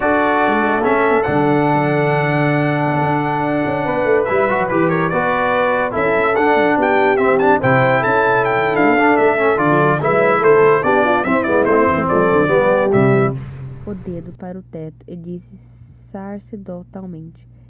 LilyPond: <<
  \new Staff \with { instrumentName = "trumpet" } { \time 4/4 \tempo 4 = 144 d''2 e''4 fis''4~ | fis''1~ | fis''2~ fis''16 e''4 b'8 cis''16~ | cis''16 d''2 e''4 fis''8.~ |
fis''16 g''4 e''8 a''8 g''4 a''8.~ | a''16 g''8. f''4 e''4 d''4 | e''4 c''4 d''4 e''8 d''8 | c''4 d''2 e''4 | }
  \new Staff \with { instrumentName = "horn" } { \time 4/4 a'1~ | a'1~ | a'4~ a'16 b'2~ b'8 ais'16~ | ais'16 b'2 a'4.~ a'16~ |
a'16 g'2 c''4 a'8.~ | a'1 | b'4 a'4 g'8 f'8 e'4~ | e'4 a'4 g'2 | }
  \new Staff \with { instrumentName = "trombone" } { \time 4/4 fis'2 cis'4 d'4~ | d'1~ | d'2~ d'16 e'8 fis'8 g'8.~ | g'16 fis'2 e'4 d'8.~ |
d'4~ d'16 c'8 d'8 e'4.~ e'16~ | e'4. d'4 cis'8 f'4 | e'2 d'4 c'8 b8 | c'2 b4 g4 | }
  \new Staff \with { instrumentName = "tuba" } { \time 4/4 d'2 a4 d4~ | d2.~ d16 d'8.~ | d'8. cis'8 b8 a8 g8 fis8 e8.~ | e16 b2 cis'4 d'8.~ |
d'16 b4 c'4 c4 cis'8.~ | cis'4 d'4 a4 d4 | gis4 a4 b4 c'8 gis8 | a8 e8 f8 d8 g4 c4 | }
>>